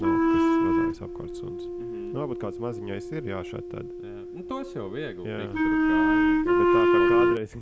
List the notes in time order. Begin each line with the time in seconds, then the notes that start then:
0.00 E4
0.92 F4
5.52 D#4
6.44 F4